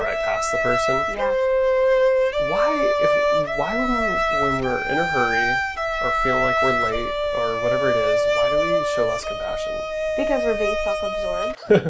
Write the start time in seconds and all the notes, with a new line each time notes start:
0.00 E5
1.18 C5
2.32 D5
3.46 E5
4.63 G5
5.76 E5
6.91 D5
9.22 D#5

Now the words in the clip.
right past the person Yeah. why if why when we're when we're in a hurry or feeling like we're late or whatever it is why do we show less compassion Because we're being self-absorbed.